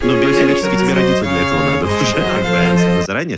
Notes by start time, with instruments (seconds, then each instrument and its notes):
0.00 cello C#4, viola F4, violin G#4 C#5
0.61 cello F#3, viola F#4, violin A#4
0.92 violin C5 D#5
1.22 cello C#3, viola G#4, violin C#5 F5
1.81 cello G#3, violin C5 D#5
2.18 cello F#3
2.42 cello F3, viola A4, violin F5
2.76 violin D#5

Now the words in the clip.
Но биохимически тебе родиться для этого надо уже, Да, как бы, да, а если да. мы заранее